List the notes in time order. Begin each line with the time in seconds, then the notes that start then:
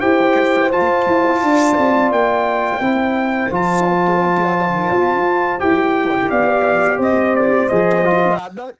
0.00 E4 G4 C5 G5
0.72 F4 A5
1.07 E4
1.42 D4 D5
1.77 C4
2.11 A#3 G5
2.80 C4 E4 C5
3.50 F3 F4 A5
4.90 F4
5.59 E4 G4 G5
6.29 B3 D5 F5
6.97 C4 C5 D#5
7.35 D5
7.68 F3 G#4 D#5
8.04 F4